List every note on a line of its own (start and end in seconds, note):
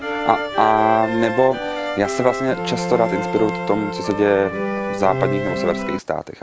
0.00 0.52 D4
0.00 0.50 A4
0.00 0.75 D5
0.00 0.51 F5
0.50 0.99 E4
0.50 1.00 G4
0.50 1.01 G5
0.75 1.50 C5
0.99 1.49 F4
0.99 1.54 F4
0.99 1.51 A5
1.51 2.00 B3
1.51 2.00 D4
1.51 2.01 D5
1.51 1.75 G5
1.75 2.00 F5
2.00 2.49 C4
2.00 2.50 G4
2.00 4.51 C5
2.00 2.47 E5
2.47 4.49 F3
2.47 3.97 F5
2.53 4.51 A4
4.02 5.01 D5
4.51 5.01 G3
4.51 5.50 G4
4.51 5.00 B4
5.00 5.49 C3
5.00 5.75 C5
5.00 5.99 E5
5.49 5.99 G3
5.49 5.99 C4
5.76 5.99 B4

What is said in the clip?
A, a nebo já se vlastně často rád inspiruju tomu, co se děje v západních nebo severských státech.